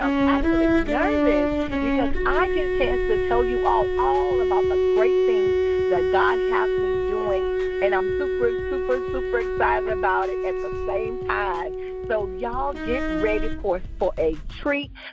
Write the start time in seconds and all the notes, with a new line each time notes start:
0.01 C#4
0.43 E4
0.86 D4
1.70 C#4
2.14 F#4
12.74 D#4